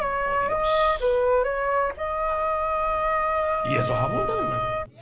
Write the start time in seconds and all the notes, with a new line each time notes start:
0.00 C#5
0.48 D#5
1.00 B4
1.44 C#5
1.96 D#5